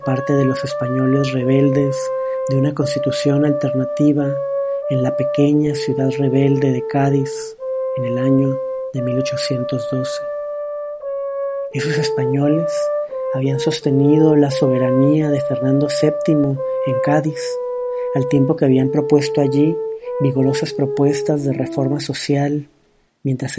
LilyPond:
\new Staff \with { instrumentName = "horn" } { \time 4/4 \tempo 4 = 87 cis''4 d''4 c''2 | d''2 cis''4 d''4 | a'2. c''4~ | c''4 d''2. |
cis''4 a'4 d''4 c''8 ais'8 | a'4 c''4 d''2 | c''4 b'2 a'4~ | a'4 b'8 a'8 gis'4 e'4 | }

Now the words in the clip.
parte de los españoles rebeldes de una constitución alternativa en la pequeña ciudad rebelde de Cádiz, en el año de 1812. Esos españoles habían sostenido la soberanía de Fernando VII en Cádiz, al tiempo que habían propuesto allí vigorosas propuestas de reforma social, mientras